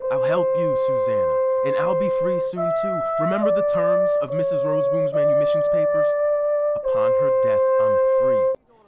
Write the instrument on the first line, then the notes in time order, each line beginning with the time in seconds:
horn
0.00 C5
2.56 E5
3.41 D5
4.27 C#5
5.12 D5
6.83 C5